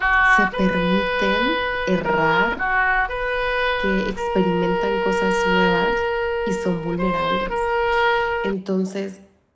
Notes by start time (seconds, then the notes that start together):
0.00 F#4
0.52 B4
2.04 A#4
2.58 F#4
3.08 B4
4.16 A#4
6.98 C5
7.49 A#4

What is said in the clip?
se permiten errar, que experimentan cosas nuevas y son vulnerables. Entonces,